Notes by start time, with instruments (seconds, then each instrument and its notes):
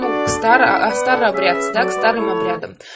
0.00 bassoon D4, saxophone F#4, horn A4, trumpet D5
0.42 bassoon C#4, saxophone E4, trumpet E5
0.85 bassoon B3, saxophone B4, horn D5, trumpet F#5
1.07 saxophone A4
1.28 bassoon C#4, saxophone G#4, horn C#5, trumpet E5
1.51 horn B4
1.73 bassoon F#3, saxophone F#4, horn A4, trumpet D5
1.94 bassoon G#3, horn B4
2.15 bassoon A3, saxophone E4, horn A4, trumpet C#5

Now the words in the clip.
ну, к старо, а, старообрядцы, да, к старым обрядам.